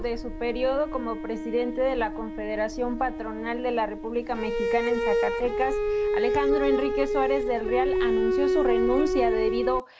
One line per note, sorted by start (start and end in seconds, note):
0.00 4.35 D#4
4.35 5.44 A#4
5.46 7.64 G#4
7.64 9.80 F#4